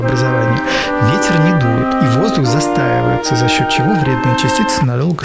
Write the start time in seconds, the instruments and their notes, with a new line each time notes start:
0.00 bassoon C4, clarinet D#4, oboe G4, flute C5
0.82 bassoon B3, clarinet D4, flute D5
1.59 clarinet C4, bassoon C4, flute D#5
2.41 bassoon D4, clarinet F4, oboe A#4, flute F5
3.21 bassoon D#4, clarinet D#4, flute G5
4.02 bassoon C4, oboe C5, flute A5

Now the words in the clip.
образованию, ветер не дует, и воздух застаивается, за счет чего вредные частицы надолго